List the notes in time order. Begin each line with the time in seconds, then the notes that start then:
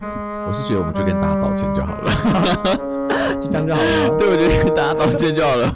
0.01 G#3
0.92 G3
1.85 G#3
2.75 C#3
3.71 D#3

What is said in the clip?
我是觉得我们就跟大家道歉就好了。就这样就好了。对，我觉得跟大家道歉就好了。